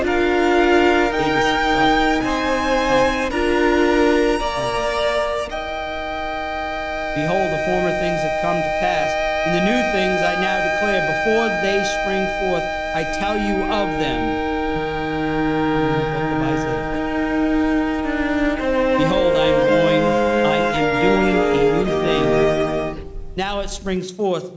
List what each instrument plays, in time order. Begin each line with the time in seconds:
0.00 cello D4, viola F4, violin A#4
0.06 violin F5
1.10 cello D#4, viola D#4, violin G5
2.20 cello C4, violin C5 G#5
3.30 cello D4, viola F4, violin A#4 A#5
4.40 cello A#3, viola A#4, violin D5
5.47 cello D#4, violin D#5 G5
13.09 viola D#4
13.68 violin A#4
14.74 cello D#3
16.95 cello D#4
18.03 cello D4
18.57 cello C4, violin C5
19.14 cello A#3
19.66 cello G#3, violin F5
20.73 cello A#3, viola D4, violin A#4
21.30 violin G#4
21.84 cello D#3, viola A#3, violin G4 D#5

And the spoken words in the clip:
David said, God put a new song in my mouth. Psalms Behold, the former things have come to pass, and the new things I now declare. Before they spring forth, I tell you of them. Found in the book of Isaiah. Behold, I am going, I am doing a new thing. Now it springs forth.